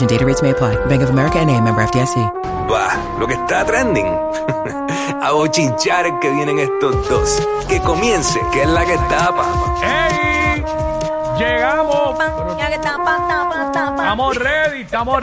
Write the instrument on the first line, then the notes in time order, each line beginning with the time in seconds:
trombone
0.00 B4
1.16 F4
2.34 F#4
2.93 F4
3.55 D#4
4.69 C#4
5.28 D#4
5.87 F4
6.46 G4
7.04 G#4
7.68 F#4
8.22 F4
10.58 D#4
12.96 F4
13.55 C#4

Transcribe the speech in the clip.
and data rates may apply. Bank of America and a member FDIC. Va, lo que está trending. A bochinchar es que vienen estos dos. Que comience, que es la que tapa. ¡Ey! Llegamos. Pero Ya que tapa, tapa, tapa. estamos ready, estamos